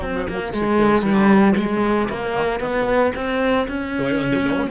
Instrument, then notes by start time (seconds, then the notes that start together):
cello
0.00 C4
0.28 A#3
0.53 G#3
1.02 G3
1.56 G#3
2.09 A#3
2.59 B3
3.15 C4
3.68 C#4